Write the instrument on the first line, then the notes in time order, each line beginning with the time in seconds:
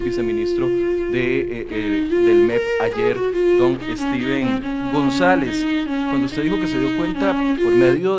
viola
0.00 F4
1.70 D#4
2.10 F4
2.51 A#4
2.93 G#4
3.15 F#4
3.33 F4
3.81 D#4
3.98 C#4
4.20 D#4
4.40 C4
4.62 C#4
5.45 D#4
5.86 C#4
6.31 D#4
7.14 C#4
7.57 F4